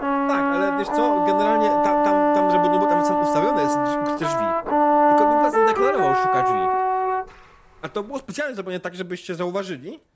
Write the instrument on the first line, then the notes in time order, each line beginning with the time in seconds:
trombone
0.00 C#4
0.90 D4
4.20 E4
4.69 D4
5.52 A4
5.75 G4
5.97 F#4